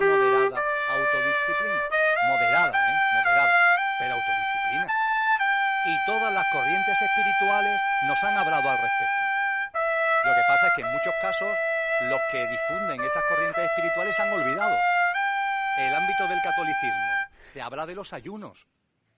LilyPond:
\new Staff \with { instrumentName = "trumpet" } { \time 4/4 \tempo 4 = 111 g'4 d''2~ d''8 dis''8 | f''4 g''4 f''4 g''4~ | g''4 a''4 g''2~ | g''1~ |
g''2 e''4 f''4 | e''1 | d''4 e''2 f''4 | g''1 | }